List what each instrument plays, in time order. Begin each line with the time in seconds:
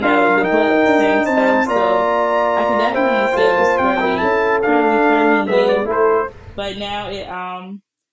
0.00 tuba D4, trombone F4, horn A#4, trumpet F5
0.40 trombone D#4, tuba D#4, trumpet G5
0.85 tuba D4
1.25 tuba C4, horn C5, trumpet A5
1.66 tuba A#3, trombone F4, horn D5, trumpet A#5
2.92 trombone E4, horn C5, trumpet G5
3.31 tuba A3, trombone F4, trumpet A5
3.57 tuba A#3
3.77 tuba C4, trumpet G5
3.99 trombone E4, horn A#4
4.17 tuba C#4, horn A4, trumpet A5
4.62 tuba D4, trombone D4, trumpet F5
5.46 tuba G#3, trombone B3, horn B4, trumpet E5
5.67 trumpet D5
5.85 tuba A3, trombone E4, horn A4, trumpet C5